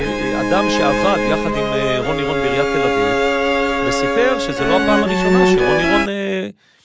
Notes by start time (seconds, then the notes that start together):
0.00 G#3 D#4 C5 G#5
1.51 G#4 D#5
2.02 C#4 C#5 F5
4.56 A3 C#4 F#5
4.80 G#3
5.05 F#3 F#4 A5
5.56 B3 D5 G#5
5.82 C#4 E4 E5